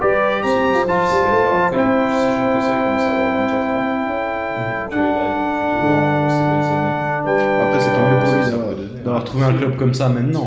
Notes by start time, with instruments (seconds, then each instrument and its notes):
0.00 tuba G3, trombone G4, horn B4, trumpet D5
0.42 tuba C4, horn C5, trumpet A#5
0.74 tuba F4
0.87 tuba F3, trombone F4, trumpet A5
1.10 tuba G3
1.29 tuba A3
1.50 tuba F3
1.72 tuba C4, trombone E4, trumpet G5
4.06 tuba C#4, horn A4
4.90 tuba D4, trombone D4, trumpet F#5
5.80 tuba D3
7.24 tuba G3, horn B4, trumpet G5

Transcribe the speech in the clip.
aussi, donc c'est difficile à dire. Après, il est plus si jeune que ça, il commence à avoir 24 ans. Mhm. Donc euh, il arrive plutôt dans, dans ses belles années. Après, c'est tant mieux voir pour lui d'avoir Ouais, trouvé un club comme ça maintenant.